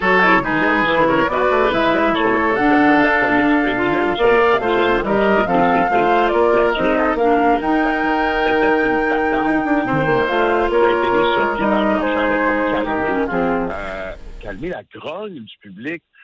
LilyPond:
<<
  \new Staff \with { instrumentName = "flute" } { \time 4/4 \tempo 4 = 140 cis''4 b'4. cis''8 d''4 | e''4 cis''4 fis''4 f''4~ | f''2.~ f''8. dis''16~ | dis''8. f''2 d''4 dis''16~ |
dis''8. f''4 g''2~ g''16~ | g''1 | f''4 cis''2 dis''4 | c''2 ais'4 gis'4 | }
  \new Staff \with { instrumentName = "oboe" } { \time 4/4 a'4 gis'4. ais'8 b'4~ | b'4 a'2.~ | a'4.~ a'16 d''4 c''4 ais'16~ | ais'8. a'4 c''4 ais'4~ ais'16~ |
ais'16 a'8 ais'2.~ ais'16~ | ais'2. c''4~ | c''4 ais'2. | gis'2 g'4 f'4 | }
  \new Staff \with { instrumentName = "clarinet" } { \time 4/4 fis'8 e'8 dis'4 e'4 fis'4 | e'2 d'2~ | d'8. f'4 ais'4 f'4 g'16~ | g'8. c'4 f'2 dis'16~ |
dis'8. d'4 dis'2~ dis'16~ | dis'1 | f'2. dis'4~ | dis'2~ dis'8 cis'8 c'4 | }
  \new Staff \with { instrumentName = "bassoon" } { \time 4/4 fis4 gis4 e4 b8 a8 | gis4 a4 d'2~ | d'4.~ d'16 ais4 a4 g16~ | g8. f4 a4 ais4 c'16~ |
c'8. ais4 dis'4 dis4~ dis16~ | dis2 dis'8 d'8 c'8 ais8 | a4 ais4. gis8 g4 | gis2 dis4 f4 | }
>>